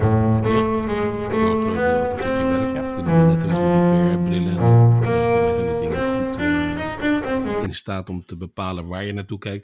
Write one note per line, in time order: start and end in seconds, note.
0.00 0.44 A2
0.44 0.87 A3
0.87 1.31 G#3
1.31 1.75 A3
1.75 2.19 B3
2.20 3.07 C4
3.07 3.50 E3
3.50 4.59 F3
4.59 5.03 A#2
5.04 5.92 A#3
5.94 6.37 C4
6.38 6.76 D4
6.76 6.98 D#4
7.01 7.23 D4
7.23 7.44 C4
7.44 7.66 G#3